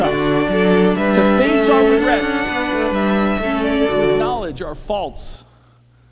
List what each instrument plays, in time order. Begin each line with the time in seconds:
0.00 cello D3, viola D4, violin F#4 D5
0.48 cello F#3, violin A4
0.95 cello G3, violin B4 E5
1.42 cello A3, viola C#4, violin A4
1.98 cello D4, viola D4, violin F#5
2.21 cello C#4
2.47 cello B3, violin B4
2.72 cello A3
2.91 cello G3, violin E5
3.38 cello A3, viola C#4, violin A4
3.62 violin D5
3.88 cello D3, viola F#4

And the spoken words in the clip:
us to face our regrets, to acknowledge our faults,